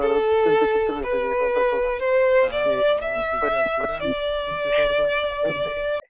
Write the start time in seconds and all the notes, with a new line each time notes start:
0.01 A4
1.03 B4
2.00 C5
2.51 D5
3.00 E5
4.00 D5